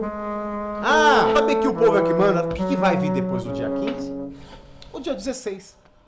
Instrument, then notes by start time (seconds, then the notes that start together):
bassoon
0.00 G#3
0.86 A3
1.73 E3
2.57 F#3
3.43 C#3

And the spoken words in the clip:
Ah, sabe que o povo é que manda? O que, que vai vir depois do dia 15? O dia 16.